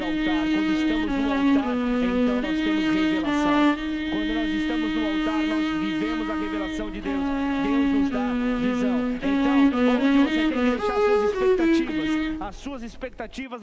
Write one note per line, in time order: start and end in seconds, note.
0.00 1.07 D#4
1.07 1.61 C#4
1.63 2.43 B3
2.43 3.24 D#4
3.24 3.76 D4
3.76 7.00 D#4
7.04 8.11 C#4
8.11 9.19 B3
9.22 9.72 C#4
9.72 9.99 B3
9.99 10.25 C#4
10.25 10.52 D#4
10.53 10.78 B3
10.78 11.32 G#4
11.34 11.57 F#4
11.57 11.85 E4
11.88 12.42 D#4